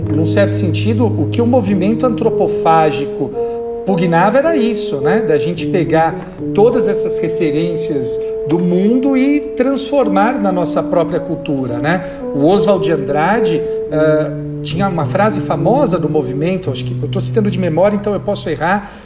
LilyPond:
\new Staff \with { instrumentName = "tuba" } { \time 4/4 \tempo 4 = 108 gis,2. dis4 | gis2 ais4 b4 | gis4 a4 d8 e8 fis8 d8 | a1~ |
a2 d'2 | cis'4 d'8 cis'8 b8 a8 g4 | a4 d4. cis8 b,8 d8 | e4 fis4 b,2 | }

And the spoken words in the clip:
num certo sentido o que o movimento antropofágico pugnava era isso né da gente pegar todas essas referências do mundo e transformar na nossa própria cultura né o Oswald de Andrade ah, tinha uma frase famosa do movimento acho que eu estou citando de memória então eu posso errar